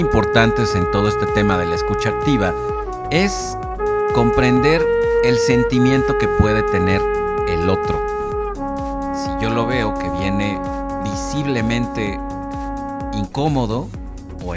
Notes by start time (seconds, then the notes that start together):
0.00 G#4
2.85 F#4
3.78 G#4
4.75 A#4
5.71 G#4
8.55 C#4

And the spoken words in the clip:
importantes en todo este tema de la escucha activa es comprender el sentimiento que puede tener el otro. Si yo lo veo que viene visiblemente incómodo o